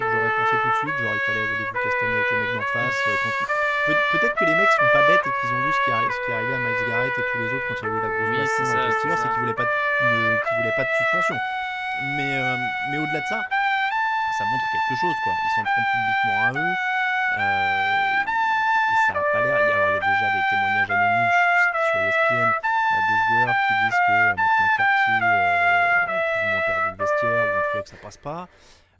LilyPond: \new Staff \with { instrumentName = "trumpet" } { \time 4/4 \tempo 4 = 69 a'4 cis''4 b'4 cis''4 | d''4 e''8 d''8 cis''4 b'4~ | b'4 a'2 d''4 | e''4 fis''2~ fis''8 g''8 |
a''2 g''4 fis''4 | g''4 a''4 d''4 g''4 | f''4 e''4 a''4 g''8 f''8 | a''8 g''8 f''4 e''4 d''4 | }